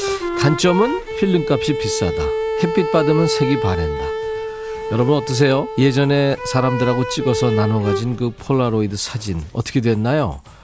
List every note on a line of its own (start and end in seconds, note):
0.00 0.20 G4
0.20 0.61 F4
0.61 1.02 A#4
1.06 6.37 A4
6.37 7.18 B4
7.18 7.80 A4
7.83 8.03 G4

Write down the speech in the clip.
단점은 필름 값이 비싸다. 햇빛 받으면 색이 바랜다. 여러분 어떠세요? 예전에 사람들하고 찍어서 나눠 가진 그 폴라로이드 사진 어떻게 됐나요?